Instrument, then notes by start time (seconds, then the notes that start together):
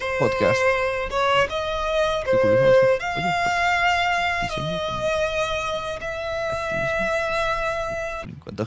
violin
0.00 C5
1.10 C#5
1.49 D#5
2.25 C5
2.99 F5
4.49 D#5
6.00 E5